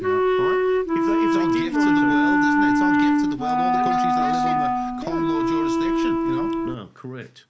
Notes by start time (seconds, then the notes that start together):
0.00 F#4
0.85 E4
1.69 D4
3.36 B3
5.07 E4